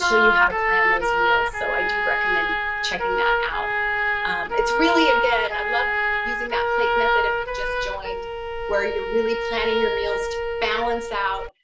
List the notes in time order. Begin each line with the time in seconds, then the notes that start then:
0.00 F4
0.50 A4
1.00 A#4
1.53 G#4
2.99 A#4
3.51 G#4
4.50 A#4
5.49 G#4
6.50 A#4
7.46 B4
8.03 A#4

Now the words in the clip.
show you how to plan those meals. So I do recommend checking that out. Um, it's really, again, I love using that plate method if you've just joined, where you're really planning your meals to balance out.